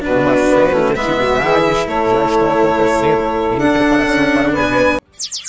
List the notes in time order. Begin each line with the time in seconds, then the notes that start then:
0.00 B2 D4 F#4 B4
0.49 B3
0.72 A3 C#4
0.95 G#3 B3 E4 E5
1.20 F#4
1.42 E3 E4 G#4
1.86 A3 A4 C#5
3.56 D4 F#5
4.06 C#4
4.51 B3 B4 G#5